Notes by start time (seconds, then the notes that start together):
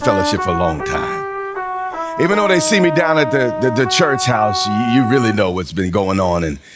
0.00 D4
0.37 F#4
0.79 G4
1.55 F#4
1.93 E4
2.33 D#4
3.83 F#4